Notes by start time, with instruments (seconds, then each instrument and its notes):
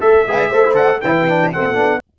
0.00 tuba A3, trombone A4, horn A4, trumpet E5
0.26 tuba G#3, trombone G#4, horn B4
0.49 tuba A3, trombone A4, horn C5
0.64 trombone E4
0.74 trombone A4, trumpet F#5
1.01 tuba E3, trombone E4, horn B4, trumpet G5
1.28 trombone D4
1.52 tuba A3, trombone C4, horn A4, trumpet F#5
1.74 tuba B3, trombone D4